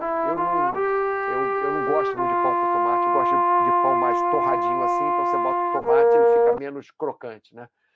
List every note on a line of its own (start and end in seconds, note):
0.00 0.36 E4
0.36 0.73 F4
0.75 2.16 G4
2.16 5.82 F4
5.84 6.57 A#3